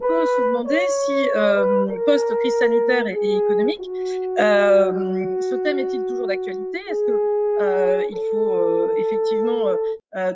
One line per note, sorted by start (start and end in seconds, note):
0.00 0.63 B4
0.64 1.55 C#5
1.55 1.87 B4
1.88 3.11 A#4
3.11 3.74 G#4
3.78 6.86 F#4
6.86 8.11 G#4
8.12 10.00 A4